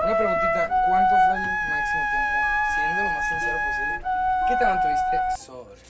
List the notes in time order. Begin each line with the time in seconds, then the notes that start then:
0.00 E5
0.68 F#5
1.33 G#5
4.02 F#5